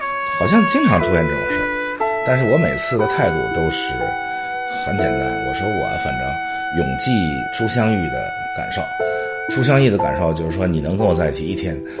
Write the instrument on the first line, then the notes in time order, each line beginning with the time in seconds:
trumpet
0.00 C#5
0.98 B4
1.99 E5
2.99 F#5